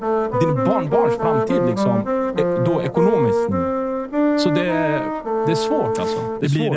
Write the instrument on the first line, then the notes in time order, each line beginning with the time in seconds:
bassoon
0.00 A3
0.30 B3
0.55 C4
0.90 A#3
1.17 A3
1.47 F3
1.74 G3
2.04 C4
2.34 F3
2.93 A#3
3.50 C4
4.11 D4
4.66 D#4
5.24 A3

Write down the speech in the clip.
din barnbarns framtid liksom, eh, då ekonomiskt. Så det, det är svårt alltså. Det, Det blir svårt.